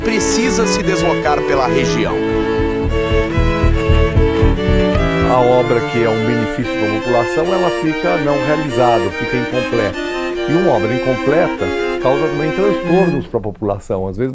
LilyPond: <<
  \new Staff \with { instrumentName = "violin" } { \time 4/4 \tempo 4 = 145 a'4. b'8 cis''4 b'4~ | b'4 a'2 cis''4 | e''4 cis''4 a'4 d''4 | e''4 f''2. |
g''4 a''4 ais''4 g''4 | a''4 ais''4 g''4 gis''8 g''8 | a''4 g''2. | f''4 g''2 gis''4 | }
  \new Staff \with { instrumentName = "violin" } { \time 4/4 e'4 fis'8 gis'8 a'2 | gis'4 e'2 a'4 | b'4 a'4 e'4 a'4 | g'4 f'4 a'2 |
c''2 d''4 ais'4 | c''4 d''4 ais'4 c''8 d''8 | dis''4 d''4 c''4. ais'8 | gis'4 cis''4 c''2 | }
  \new Staff \with { instrumentName = "viola" } { \time 4/4 cis'4 d'4 e'4 fis'4 | e'8 d'8 cis'2 e'4~ | e'2 cis'4 d'4 | cis'4 d'2. |
e'4 f'2 dis'4~ | dis'4 f'4 dis'2 | f'2. e'4 | f'2~ f'8 e'8 f'4 | }
  \new Staff \with { instrumentName = "cello" } { \time 4/4 a8 gis8 fis4 e4 d4 | e4 a,2 a4 | gis4 a4. g8 fis4 | e4 d2 d'4 |
c'4 f'4 ais4 dis'8 d'8 | c'4 ais4 dis'8 d'8 c'4 | d'8 c'8 ais4 c'2 | cis'8 c'8 ais4 c'4 f4 | }
>>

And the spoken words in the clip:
precisa se deslocar pela região a obra que é um benefício para a população, ela fica não realizada, fica incompleta. E uma obra incompleta causa também transtornos para a população. Às vezes